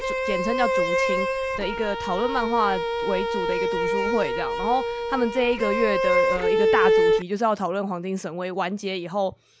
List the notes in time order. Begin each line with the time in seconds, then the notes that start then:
0.00 C5
1.60 A#4
5.59 C5
6.41 A4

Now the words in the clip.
简称叫竹青的一个讨论漫画为主的一个读书会，这样。然后他们这一个月的呃一个大主题就是要讨论《黄金神威》完结以后